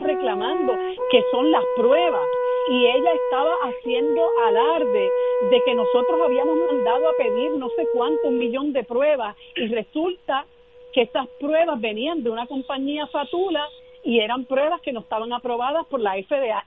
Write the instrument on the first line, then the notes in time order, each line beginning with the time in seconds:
horn
0.00 F#4
0.97 B4
3.84 A#4
4.76 B4
7.62 A#4
8.57 B4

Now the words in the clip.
reclamando, que son las pruebas. Y ella estaba haciendo alarde de que nosotros habíamos mandado a pedir no sé cuánto, un millón de pruebas, y resulta que esas pruebas venían de una compañía fatula y eran pruebas que no estaban aprobadas por la FDA